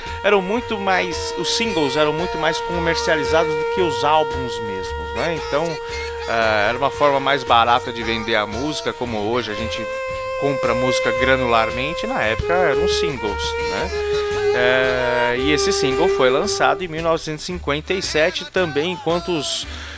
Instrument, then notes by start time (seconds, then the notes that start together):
violin
0.00 A#4
9.49 C5
12.40 G#4
13.16 A#4
13.89 G#4
14.97 A#4
15.34 G4